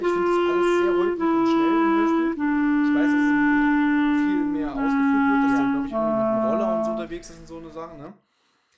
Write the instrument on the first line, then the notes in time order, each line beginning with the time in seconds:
clarinet
0.00 F4
1.17 E4
2.36 D4
4.72 C#4
5.89 A3